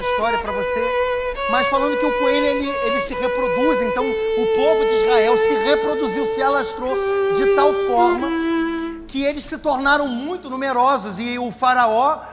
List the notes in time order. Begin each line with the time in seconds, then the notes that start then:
0.00 B4
0.21 A#4
0.46 B4
1.35 C#5
1.74 B4
2.63 C#5
3.11 B4
3.98 A4
6.88 G4
7.96 F4
8.19 E4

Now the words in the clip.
história para você mas falando que o coelho ele, ele se reproduz, então o povo de Israel se reproduziu, se alastrou de tal forma que eles se tornaram muito numerosos e o faraó